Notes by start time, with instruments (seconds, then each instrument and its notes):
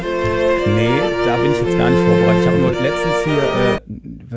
0.00 cello A3, viola F4, violin C5
0.57 cello A#3, violin D5
0.84 violin A#4
0.99 violin A4
1.10 cello A#2, violin A#4
1.63 cello F3, violin A4 C5
2.72 cello A#3, violin A#4 D5
3.25 cello A3, viola G4, violin D#5
3.52 cello G3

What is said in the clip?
Nee, da bin ich jetzt gar nicht vorbereitet. Ich habe Okay. nur letztens hier, äh,